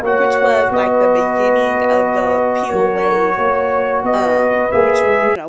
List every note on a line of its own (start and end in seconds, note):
0.00 0.67 A#3
0.00 4.71 F#4
0.00 0.71 C#5
0.00 0.72 F#5
0.70 2.70 B3
0.70 2.71 B4
0.70 2.68 D#5
2.68 3.37 F#3
2.68 3.35 A#4
2.68 4.02 C#5
3.35 4.02 A#3
3.35 4.02 C#5
4.02 4.69 B3
4.02 5.36 B4
4.02 4.71 D#5
4.71 5.03 A#3
4.71 5.36 G#4
4.71 5.36 E5
5.03 5.36 G#3